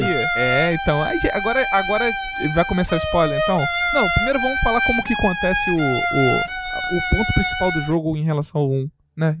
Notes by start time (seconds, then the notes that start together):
0.00 F5
0.70 G5
2.88 D#5
3.58 F5
4.32 G5
5.05 G#5
5.78 F5
6.47 F#5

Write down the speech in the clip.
spoilers? É, então. aí, agora, agora vai começar o spoiler, então? Não, primeiro vamos falar como que acontece o, o, o ponto principal do jogo em relação ao 1, né?